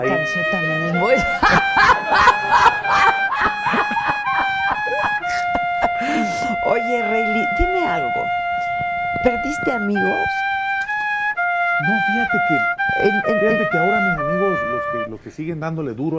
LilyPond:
\new Staff \with { instrumentName = "trumpet" } { \time 4/4 \tempo 4 = 127 dis''2 f''4 g''4 | gis''2 g''4 gis''4~ | gis''4 g''4 gis''4 f''4~ | f''1~ |
f''1~ | f''4 g''2 gis''4 | f''4 g''4 f''4 g''4 | dis''4 f''4 d''2 | }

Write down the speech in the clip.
ahí. canción también es buena. Oye, Rayleigh, dime algo. ¿Perdiste amigos? No, fíjate que fíjate que ahora mis amigos, los que los que siguen dándole duro